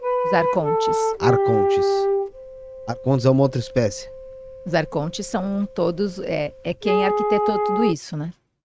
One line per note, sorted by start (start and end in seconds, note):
0.00 0.57 B4
0.59 1.15 A4
1.17 2.28 G4
2.28 6.81 C5
6.81 7.93 G#4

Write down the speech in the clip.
Os arcontes. Arcontes. Arcontes é uma outra espécie. Os arcontes são todos. É, é quem arquitetou tudo isso, né?